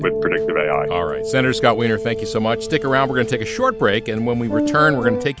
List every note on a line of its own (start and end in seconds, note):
0.00 4.50 A3
4.50 4.74 D4
4.74 4.99 C#4
5.00 5.25 B3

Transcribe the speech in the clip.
with predictive AI. All right. Senator Scott Wiener, thank you so much. Stick around. We're going to take a short break. And when we return, we're going to take